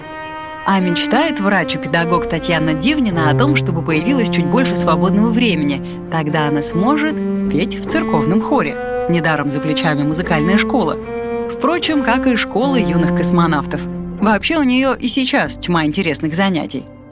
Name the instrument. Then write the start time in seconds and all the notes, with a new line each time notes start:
double bass
0.00 D#4
0.78 D4
1.56 C4
1.96 A#3
2.35 C4
3.12 C3
3.96 F3
6.33 A#3
6.71 A3
7.08 G3
7.90 A3
8.68 B3
9.45 C4
10.26 A3
11.04 A#3
11.86 C4
12.62 F3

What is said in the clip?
А мечтает врач и педагог Татьяна Дивнина о том, чтобы появилось чуть больше свободного времени. Тогда она сможет петь в церковном хоре. Недаром за плечами музыкальная школа. Впрочем, как и школа юных космонавтов– Вообще у нее и сейчас тьма интересных занятий.